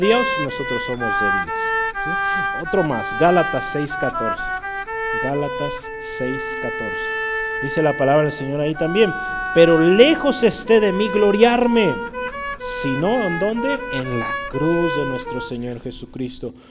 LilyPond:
\new Staff \with { instrumentName = "oboe" } { \time 4/4 \tempo 4 = 124 c''4 b'4 g'4 a'4 | g'4. fis'8 g'2 | fis'8 e'8 fis'8 g'8 a'4 b'4 | a'1~ |
a'2 fis'2~ | fis'2 b'2 | ais'4 b'8 cis''8 b'4 gis'4 | ais'8 b'8 cis''4 b'4. ais'8 | }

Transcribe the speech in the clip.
Dios, nosotros somos débiles. ¿sí? Otro más, Gálatas 6.14. Gálatas 6.14. Dice la palabra del Señor ahí también. Pero lejos esté de mí gloriarme, sino en dónde? En la cruz de nuestro Señor Jesucristo,